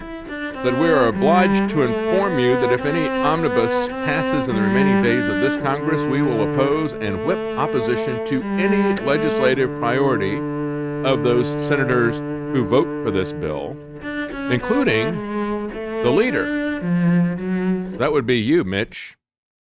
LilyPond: \new Staff \with { instrumentName = "cello" } { \time 4/4 \tempo 4 = 107 e'8 d'8 c'4 g4 a4 | b4 c'4 b4 c'4 | g4 d'4 d2 | a2. g4 |
a4 d2.~ | d1~ | d4 d'8 cis'8 b8 a8 gis4 | a4 d'4 f4 fis4 | }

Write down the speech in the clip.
Said we are obliged to inform you that if any omnibus passes in the remaining days of this Congress, we will oppose and whip opposition to any legislative priority of those senators who vote for this bill, including the leader. That would be you, Mitch.